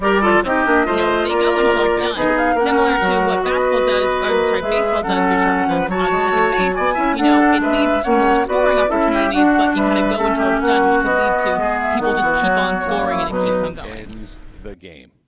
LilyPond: <<
  \new Staff \with { instrumentName = "flute" } { \time 4/4 \tempo 4 = 140 d''4 dis''2 d''4~ | d''4 dis''8 f''8 fis''2 | dis''2~ dis''8. e''4 fis''16~ | fis''4.~ fis''16 a''2 gis''16~ |
gis''8. fis''4 e''4 fis''4 d''16~ | d''8. e''4 fis''4 e''4~ e''16~ | e''8. fis''4 dis''4.~ dis''16 e''8 | fis''4 cis''2 b'4 | }
  \new Staff \with { instrumentName = "oboe" } { \time 4/4 ais'8 a'8 g'4 c''4 ais'4~ | ais'4 gis'4 ais'2 | b'2.~ b'8. a'16~ | a'4~ a'16 b'8 cis''2 d''16~ |
d''16 e''8 a'4 b'4 cis''4 b'16~ | b'8. a'8 g'8 fis'4 b'4 a'16~ | a'16 g'8 fis'2~ fis'16 gis'4 | fis'2~ fis'8 e'8 dis'4 | }
  \new Staff \with { instrumentName = "clarinet" } { \time 4/4 g'8 f'8 dis'8 d'8 f'2~ | f'4 dis'4 cis'4 fis'4~ | fis'2~ fis'8. gis'4 cis'16~ | cis'4.~ cis'16 fis'2~ fis'16~ |
fis'16 e'8 d'2 cis'4 fis'16~ | fis'8. e'4 d'2 cis'16~ | cis'2 b2~ | b2 ais4 fis4 | }
  \new Staff \with { instrumentName = "bassoon" } { \time 4/4 g4 c'8 ais8 a4 ais4~ | ais4 b4 ais4 fis4 | b2 ais8. gis4 fis16~ | fis4~ fis16 f8 fis8 gis8 a8 fis8 b16~ |
b16 cis'8 d'4 gis4 ais4 b16~ | b8. cis'4 d'4 g4 a16~ | a8. ais4 b4~ b16 gis4 | dis8 e8 fis4 fis,4 b,4 | }
>>